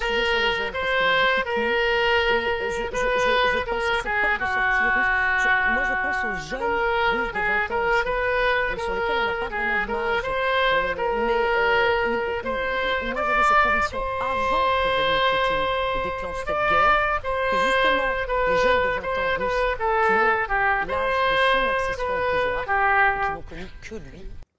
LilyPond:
\new Staff \with { instrumentName = "oboe" } { \time 4/4 \tempo 4 = 82 ais'4 c''4 ais'2 | b'4 ais'8 gis'8 fis'2~ | fis'4 ais'4 gis'8 ais'8 b'4 | ais'4 gis'8 ais'8 c''4 ais'4~ |
ais'4 c''4 d''4 c''4~ | c''2~ c''8 d''4 c''8~ | c''4 b'4 c''8 b'8 a'4 | g'8 c''4. b'4 g'4 | }